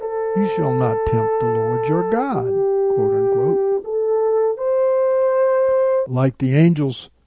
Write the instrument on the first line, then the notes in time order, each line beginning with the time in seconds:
horn
0.00 A4
2.31 G4
3.84 A4
4.57 C5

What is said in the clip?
You shall not tempt the Lord your God. Quote unquote like the angel's